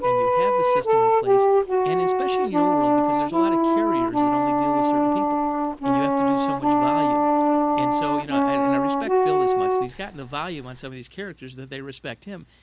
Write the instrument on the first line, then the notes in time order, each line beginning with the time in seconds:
saxophone
0.00 B4
0.84 A4
1.22 G4
1.66 F#4
2.49 D4
3.29 E4
4.10 D4
5.78 C#4
6.59 D4
8.26 C#4
9.05 F#4